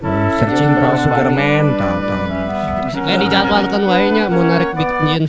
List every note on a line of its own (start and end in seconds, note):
0.00 0.45 C#4
0.00 0.43 E4
0.00 1.34 A4
0.00 0.47 E5
0.43 2.24 D4
0.43 0.90 D4
0.43 1.36 F#5
0.90 1.35 D3
1.34 2.91 G3
1.34 2.92 B4
1.34 2.27 D5
2.24 2.45 C#4
2.24 2.94 E5
2.45 2.90 B3
2.91 3.82 F#3
2.91 3.82 C#4
2.91 3.84 A#4
2.91 5.17 F#5
3.83 4.28 B3
3.83 4.26 D4
3.83 4.30 B4
4.26 4.74 A#3
4.26 4.71 C#4
4.26 4.75 C#5
4.72 5.17 B3
4.72 5.17 D5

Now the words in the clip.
Eh, searching Jeung for Brown Sugar Bunny. Man tah tah lus. Nggak dijadwalkan wae nya mun narek bikin